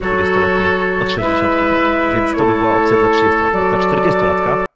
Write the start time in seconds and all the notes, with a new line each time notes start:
0.00 F#3 F#4 A4 C#5
1.17 G#3 E4 B4 E5
2.32 A3 A4 C#5
3.52 F#3 F#4 D5